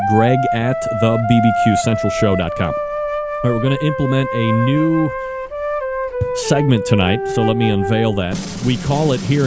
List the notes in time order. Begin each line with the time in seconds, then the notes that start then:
0.00 G5
0.27 F5
0.61 E5
1.21 F5
1.81 E5
2.46 D5
3.64 C5
5.50 D5
5.79 C5
6.11 B4
6.41 A4
6.73 B4
7.03 G4